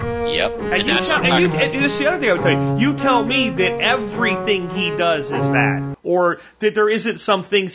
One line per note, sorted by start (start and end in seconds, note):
0.00 0.59 A#3
0.60 0.88 G#3
0.88 1.17 F#3
1.20 1.49 F3
1.49 1.78 D#3
1.78 2.38 G#3
2.40 2.98 C#3
2.98 3.27 C#4
3.28 3.56 C4
3.56 3.85 A#3
3.85 4.14 G#3
4.16 4.74 F#3
4.74 5.33 G#3
5.36 5.94 C#3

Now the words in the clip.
Yep. And, And, you that's tell, and you, and this is the other thing I would tell you. You tell me that everything he does is bad, or that there isn't some things